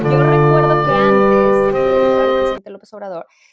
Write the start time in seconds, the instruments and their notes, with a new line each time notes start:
0.00 double bass D3, horn F4 A4, oboe D5
0.86 double bass G3, horn G4 B4
1.71 double bass C4, horn C5, oboe D#5